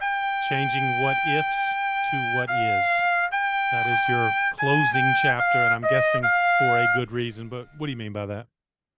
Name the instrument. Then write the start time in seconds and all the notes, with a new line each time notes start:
trumpet
0.00 G5
2.47 F5
3.31 G5
4.57 G#5
4.93 G5
5.38 F5
5.82 D#5
6.22 F5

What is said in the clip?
Changing what ifs to what is. That is your closing chapter, and I'm guessing for a good reason. But what do you mean by that?